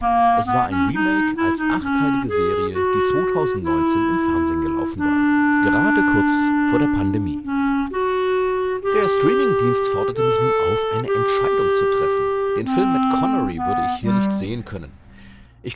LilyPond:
\new Staff \with { instrumentName = "clarinet" } { \time 4/4 \tempo 4 = 133 ais4 b8 cis'8 dis'4 e'8 dis'8 | cis'4 gis'4 fis'2 | e'2. d'4~ | d'1~ |
d'8 cis'4 fis'2 g'8~ | g'2~ g'8 a'4.~ | a'8 g'2.~ g'8 | c'2 b4 g4 | }